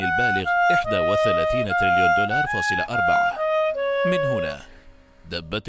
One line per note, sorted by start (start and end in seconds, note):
0.00 0.41 F#5
0.44 0.83 F5
0.83 1.66 D#5
1.68 2.28 F5
2.28 2.45 F#5
2.45 2.87 G#5
2.91 3.33 F5
3.35 3.74 D#5
3.74 4.57 C#5